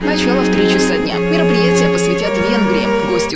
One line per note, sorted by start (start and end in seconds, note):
0.00 1.10 F#3
0.00 1.10 C4
0.00 1.11 D#4
0.00 1.09 G#4
1.09 2.23 F3
1.09 2.21 C#4
1.09 2.20 G#4
1.09 3.31 C#5
2.20 3.31 G3
2.20 3.31 A#3
2.20 3.31 A#4